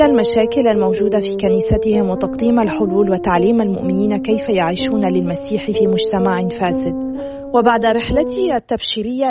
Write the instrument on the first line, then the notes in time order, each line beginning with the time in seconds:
tuba
0.02 A#3
0.73 A3
0.96 G3
1.42 A3
1.92 A#3
2.14 C4
2.37 C#4
2.63 D#4
2.86 F4
3.33 A#3
3.81 C4
4.29 C#4
4.78 C4
5.24 C#4
5.72 A3
6.16 A#3
6.68 C4
7.14 C#4
7.61 A#3
8.09 B3